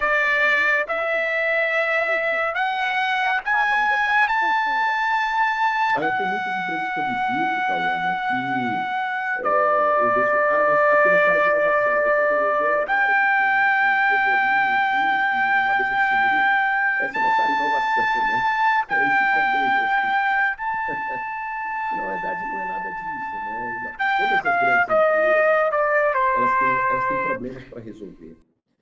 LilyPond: \new Staff \with { instrumentName = "trumpet" } { \time 4/4 \tempo 4 = 70 d''4 e''2 fis''4 | gis''4 a''2 fis''4~ | fis''2. d''4~ | d''2. g''4~ |
g''1 | a''2 g''2 | a''1 | g''8 f''8 dis''4 d''8 c''4. | }